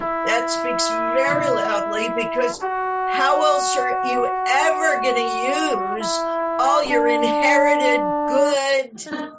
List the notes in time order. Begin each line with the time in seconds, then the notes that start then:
0.00 E4
2.61 F#4
5.99 E4
6.88 D4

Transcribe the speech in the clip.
That speaks very loudly because how else are you ever going to use all your inherited good,